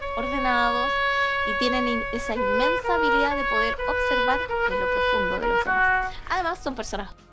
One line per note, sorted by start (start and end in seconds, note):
0.00 2.34 C#5
2.35 2.82 B4
2.83 3.29 A#4
3.29 3.76 C#5
3.78 4.48 B4
4.49 4.70 A#4
4.70 5.40 B4
5.41 5.64 A#4
5.65 6.12 F#4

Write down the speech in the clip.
ordenados y tienen esa inmensa habilidad de poder observar en lo profundo de los demás. Además, son personas